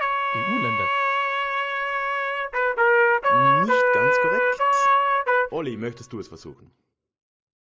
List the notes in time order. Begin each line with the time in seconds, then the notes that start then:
0.00 C#5
2.53 B4
2.77 A#4
3.23 C#5
3.67 B4
4.58 C#5
5.26 B4